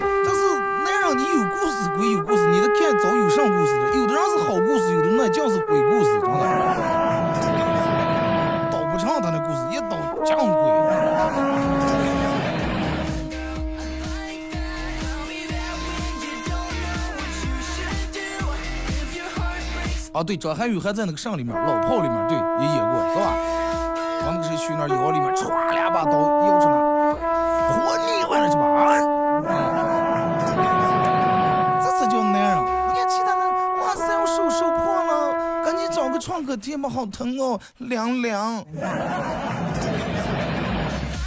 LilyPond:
\new Staff \with { instrumentName = "trombone" } { \time 4/4 \tempo 4 = 53 g'2 gis'2 | a'4 gis'8 fis'8 e'2~ | e'4 dis'4 cis'4 dis'4~ | dis'1~ |
dis'2. e'4~ | e'2 fis'8 e'8 d'4 | e'4 d'4 e'4 fis'4~ | fis'2 e'2 | }